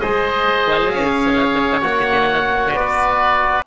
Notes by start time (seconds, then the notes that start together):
0.00 G#3 G#4 C5 D#5
0.89 C#4 C#5 F5
1.81 A#3 F#4 F#5
2.73 B3 B4 D5